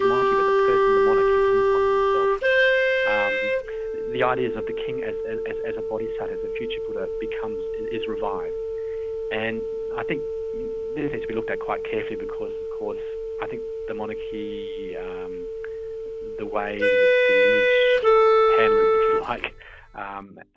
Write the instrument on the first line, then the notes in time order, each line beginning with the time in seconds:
clarinet
0.00 G4
2.41 C5
3.61 A4
16.80 B4
18.02 A4